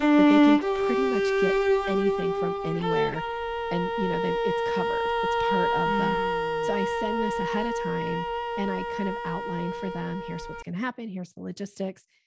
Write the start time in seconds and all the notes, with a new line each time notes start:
0.00 D4
0.61 G4
2.81 A4
3.14 A#4